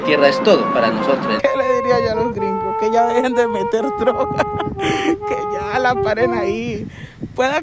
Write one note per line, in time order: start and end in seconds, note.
0.00 0.47 C5
0.48 0.95 C#5
0.96 1.19 C5
1.19 1.42 C#5
1.43 2.11 C5
2.11 2.34 A#4
2.36 3.27 A4
3.27 3.75 A#4
3.76 4.71 G#4
4.72 5.17 G4
5.17 5.88 G#4
5.89 6.13 G4
6.15 6.62 F4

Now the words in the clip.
tierra es todo para nosotros. ¿Qué le diría yo a los gringos? Que ya dejen de meter droga, que ya la paren ahí. Pueda